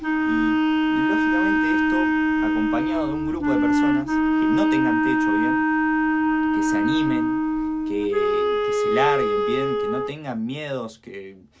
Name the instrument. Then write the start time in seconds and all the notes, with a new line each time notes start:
clarinet
0.00 D#4
3.37 D4
4.04 D#4
8.09 G#4